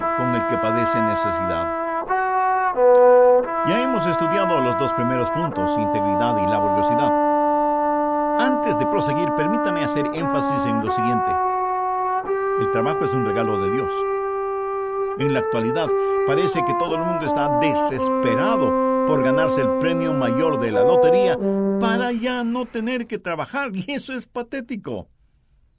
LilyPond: \new Staff \with { instrumentName = "trombone" } { \time 4/4 \tempo 4 = 87 e'2. fis'4 | b4 e'2. | d'1~ | d'2~ d'8. cis'4 fis'16~ |
fis'4.~ fis'16 g'2~ g'16~ | g'2 a'4 g'4 | f'8 e'8 d'4 c'2~ | c'2 b4 g4 | }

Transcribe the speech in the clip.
con el que padece necesidad. Ya hemos estudiado los dos primeros puntos, integridad y laboriosidad. Antes de proseguir, permítame hacer énfasis en lo siguiente. El trabajo es un regalo de Dios. En la actualidad parece que todo el mundo está desesperado por ganarse el premio mayor de la lotería para ya no tener que trabajar, y eso es patético.